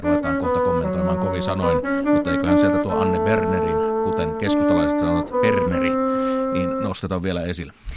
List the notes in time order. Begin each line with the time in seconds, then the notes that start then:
0.03 D4
0.22 C#4
0.41 B3
0.82 F#3
1.59 B3
1.82 C#4
2.04 D4
2.24 C#4
2.45 D4
2.88 A3
4.44 D4
5.30 B3
5.69 C4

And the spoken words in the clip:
ruvetaan kohta kommentoimaan kovin sanoin, mutta eiköhän sieltä tuo Anne Bernerin, kuten keskustalaiset sanovat, Berneri, niin nostetaan vielä esille.